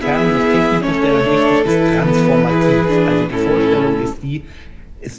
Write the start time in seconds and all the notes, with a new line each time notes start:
0.00 B3 E4 G#4 E5
0.80 A3 C#4 A4 C#5
1.24 D4
1.65 E3 E4 B4
2.04 B3
2.47 E4 G#4
2.88 D4
3.28 A2 C#4 E4 A4